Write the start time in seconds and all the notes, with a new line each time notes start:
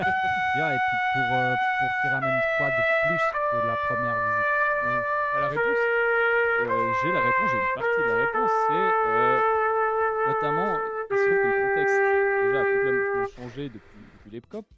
0.00 F#5
2.21 E5
3.33 D5
5.56 A#4
6.68 C5
7.80 A#4
8.33 A4
11.10 G4